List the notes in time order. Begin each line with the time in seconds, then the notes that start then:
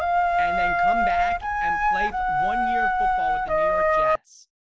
0.00 F5
1.41 G#5
2.11 F#5
3.48 D#5